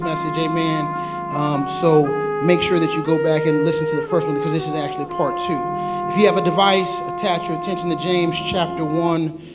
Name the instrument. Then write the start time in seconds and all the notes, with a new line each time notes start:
trombone
0.00 F4
1.53 F#4
2.03 G#4
3.05 A#4
4.09 G#4
4.58 F#4
5.08 F4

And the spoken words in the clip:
message, amen. Um, so make sure that you go back and listen to the first one because this is actually part two. If you have a device, attach your attention to James chapter 1,